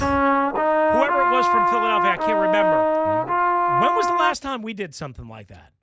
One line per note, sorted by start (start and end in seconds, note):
0.00 0.54 C#4
0.56 1.08 D#4
1.08 2.17 F4
2.18 3.27 D#4
3.28 4.33 F4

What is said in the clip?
whoever it was from Philadelphia, I can't remember. Mm-hmm. When was the last time we did something like that?